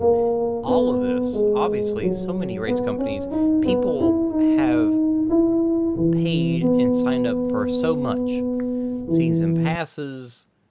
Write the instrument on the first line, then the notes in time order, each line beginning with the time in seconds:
tuba
0.00 A#3
0.67 B3
1.33 G#3
2.02 F#3
2.67 B3
2.98 C#4
3.31 D#4
3.65 B3
4.00 E4
4.30 D#4
5.29 E4
5.96 E3
6.61 B3
9.07 E3